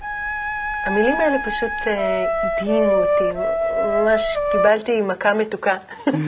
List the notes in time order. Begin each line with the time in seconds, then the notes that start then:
0.00 G#5
1.96 E5
2.65 D5
3.34 E5
4.35 D5